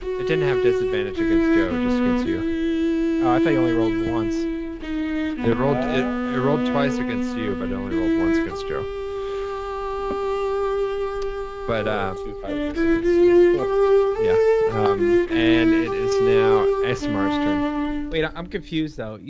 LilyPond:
\new Staff \with { instrumentName = "viola" } { \time 4/4 \tempo 4 = 106 fis'2 e'4 b4 | e'1~ | e'8 dis'4 b2~ b8~ | b2 e'4 g'4~ |
g'1~ | g'2 d'8 e'8 f'4 | g'4 a'4 g'8 f'8 e'4 | g'2 d'2 | }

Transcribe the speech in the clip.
It didn't have disadvantage against Joe, just against you. Oh, I thought you only rolled once. It rolled. It, it rolled twice against you, but it only rolled once against Joe. But um, two high rolls against you. Huh. yeah, um, and it is now Asimar's turn. Wait, I- I'm confused though.